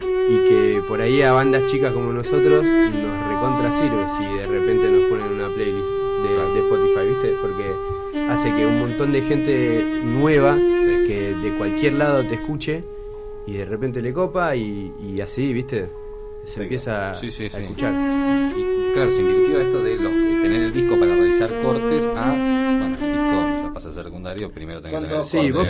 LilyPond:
\new Staff \with { instrumentName = "viola" } { \time 4/4 \tempo 4 = 81 fis'4 g'2 fis'8 e'8 | d'2 fis'4 g'4~ | g'2. d'4 | dis'2 f'4 dis'4~ |
dis'4 gis'2.~ | gis'1 | cis'4 fis'2 e'4 | f'4 ais4 c'4 d'4 | }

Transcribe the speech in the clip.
y que por ahí a bandas chicas como nosotros nos recontra sirve si de repente nos ponen una playlist de, Claro. de Spotify, ¿viste? Porque hace que un montón de gente nueva Sí. que de cualquier lado te escuche y de repente le copa y, y así, ¿viste? Se Sí, empieza Sí, sí, a sí. escuchar. Y claro, se invirtió esto de los tener el disco para realizar cortes a bueno, el disco ya pasa a ser secundario, primero tenés Son que tener Sí, vos